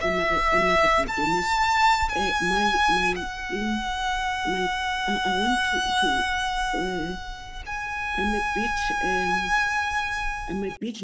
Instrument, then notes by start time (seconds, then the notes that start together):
violin
0.00 E5
1.07 A5
2.08 G#5
3.15 F#5
7.66 G#5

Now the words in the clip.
Honor- Honorable Dennis. Uh, my my in my I, want to to uh, I'm a bit um, I'm a bit